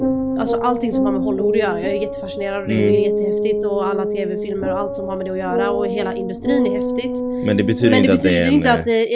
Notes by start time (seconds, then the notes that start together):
0.00 C4
0.46 A#3
0.91 C4
1.37 G#3
1.82 C#4
2.76 G#3
4.62 C#4
5.50 A#3
6.44 B3
7.80 C#4